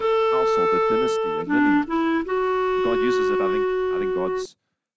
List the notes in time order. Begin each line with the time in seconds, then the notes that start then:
0.00 A4
1.46 D4
1.87 E4
2.25 F#4